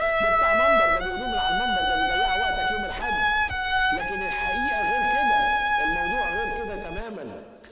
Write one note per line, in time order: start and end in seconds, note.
0.00 1.00 E5
1.00 3.00 F#5
3.00 3.49 G#5
3.49 3.99 F#5
3.99 6.99 G#5